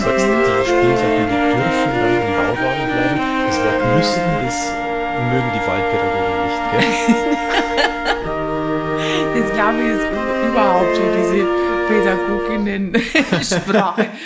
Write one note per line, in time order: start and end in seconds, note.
0.00 0.32 C4
0.00 0.65 G4
0.00 1.28 C5
0.00 0.63 E5
0.33 0.65 A#3
0.65 1.27 A3
0.65 0.97 F4
0.65 2.55 F5
0.98 1.28 D#4
1.27 1.58 A#3
1.27 1.58 D4
1.27 3.17 A#4
1.58 1.89 C4
1.58 1.90 D#4
1.91 2.22 D4
1.91 2.24 F4
2.22 2.53 A#3
2.22 2.54 D4
2.54 4.43 D#4
2.54 2.88 D#4
2.54 3.79 G5
2.88 3.16 D4
3.16 3.48 C4
3.16 4.42 C5
3.48 3.80 A#3
3.79 4.12 G#3
3.79 8.21 F5
4.15 4.29 F3
4.29 4.42 G#3
4.42 8.21 A#3
4.42 8.23 D4
4.42 10.11 A#4
8.23 9.50 D#3
8.23 10.75 G4
8.23 11.37 D#5
9.50 10.13 D#4
10.13 10.74 C4
10.13 11.39 C5
10.74 11.38 A3
10.74 12.65 F4
11.37 12.67 A#3
11.37 12.67 A#4
11.37 12.63 D5